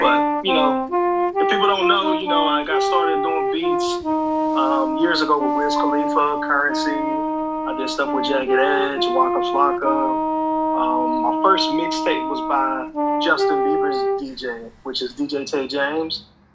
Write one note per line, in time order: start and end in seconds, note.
0.00 0.44 D4
0.44 0.89 C4
0.89 1.32 F4
1.32 1.76 G4
1.76 1.98 F4
1.99 2.22 D#4
2.23 2.67 D4
2.67 3.56 G4
3.57 4.01 F4
4.01 5.34 D#4
5.34 6.65 D4
6.65 7.98 D#4
8.02 8.44 D4
8.44 8.88 G4
8.92 9.79 F4
9.79 12.90 D#4
12.91 13.35 D4
13.35 14.24 G4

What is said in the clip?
But you know, if people don't know, you know, I got started doing beats um, years ago with Wiz Khalifa, Currency. I did stuff with Jagged Edge, Waka Flocka. Um, my first mixtape was by Justin Bieber's DJ, which is DJ Tay James.